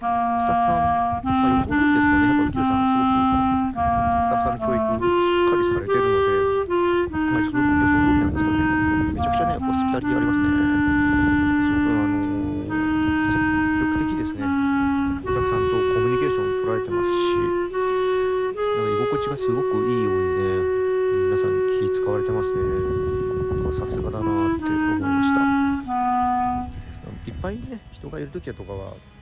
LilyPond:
\new Staff \with { instrumentName = "clarinet" } { \time 4/4 \tempo 4 = 72 ais4. c'8 d'4 c'4~ | c'8 ais4 a8 f'4 g'4 | f'8 dis'8 d'4 dis'4 ais8 c'8 | d'2.~ d'16 dis'8.~ |
dis'4~ dis'16 cis'4 fis'4.~ fis'16~ | fis'16 f'4 fis'4 gis'4 fis'8.~ | fis'1~ | fis'4 e'8 dis'8 cis'4 b4 | }